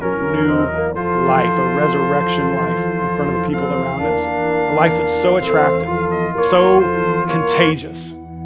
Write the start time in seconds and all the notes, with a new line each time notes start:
0.00 F#3 C#4 A#4
0.47 C4 D#5
0.74 A#3
0.91 F3 F4 A4 C5
3.52 C4 F5
3.97 A#3 D4 A#4
5.38 A3 C4 C5
5.85 F3 F4 A4
6.10 D#5
6.32 A#3 A#4 C#5
6.79 F3 A4 C5
7.27 A#3 A#4 C#5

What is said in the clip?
new life, a resurrection life in front of the people around us. A life that's so attractive, so contagious